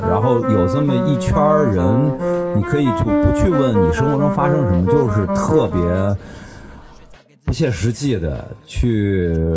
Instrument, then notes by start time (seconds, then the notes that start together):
bassoon
0.00 A3
0.19 B3
0.41 C4
0.86 F#3
1.30 G3
1.74 C3
2.18 F3
2.60 F4
2.83 E4
3.05 D4
3.50 C4
3.72 A#3
3.95 A3
4.17 G3
4.37 F3
4.85 A#3
5.05 G#3
5.26 G3
5.47 D#3
5.69 G#3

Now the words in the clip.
然后有这么一圈人，你可以就不去问你生活中发生什么，就是特别不切实际的去